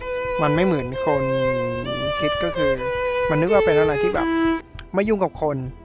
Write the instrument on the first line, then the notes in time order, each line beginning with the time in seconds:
violin
0.00 B4
0.92 C5
1.84 D5
2.53 C5
2.77 B4
3.46 A4
3.91 G#4
4.16 E4